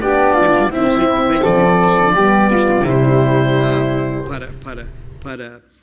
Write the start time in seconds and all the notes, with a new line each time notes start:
0.00 B3 D4 G4 D5
0.33 F4
0.70 C4 E4 E5
1.41 F3 A4 D5
2.13 G3 B3 G4
2.49 F4
2.82 C3 G3 E4
2.88 C5